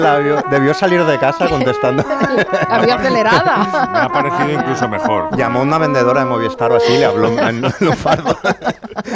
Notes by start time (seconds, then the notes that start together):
0.00 G#4
0.42 F#4
0.83 E4
1.41 F#4
1.66 G#4
2.04 C#4
2.46 F#4
3.07 F4
3.30 F#4
4.09 F4
4.53 F#4
4.92 D#4
5.36 C#4
5.78 C4
6.57 A#3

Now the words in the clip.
la vio- debió salir de casa contestando. La vía acelerada. Me ha parecido incluso mejor. Llamó a una vendedora de Movistar o así y le habló en lunfardo.